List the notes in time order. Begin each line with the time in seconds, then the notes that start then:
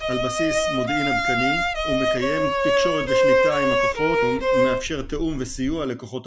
0.00 D#5
0.87 F5
1.74 D#5
2.20 C#5
3.06 C5
3.50 C#5
3.94 A#4
4.40 C5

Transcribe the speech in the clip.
על בסיס מודיעין עדכני הוא מקיים תקשורת ושליטה עם הכוחות, הוא מאפשר תיאום וסיוע לכוחות